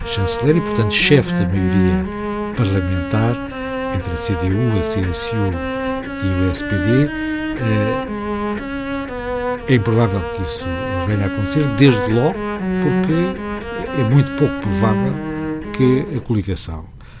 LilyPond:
\new Staff \with { instrumentName = "cello" } { \time 4/4 \tempo 4 = 119 ais4 gis4 fis8 f8 fis4 | gis4 cis'2 c'4 | ais4 a4 ais4 c'4 | cis'4 d'4 dis'4 c'4 |
gis4 cis'4 b4 ais4~ | ais4 c'4 cis'4. b8 | ais8 gis8 fis4 c'8 gis8 ais8 c'8 | cis'4 g4 dis4 gis4 | }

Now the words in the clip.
chanceler e, portanto, chefe da maioria parlamentar entre a CDU, a CSU e o SPD. É improvável que isso venha a acontecer, desde logo, porque é muito pouco provável que a coligação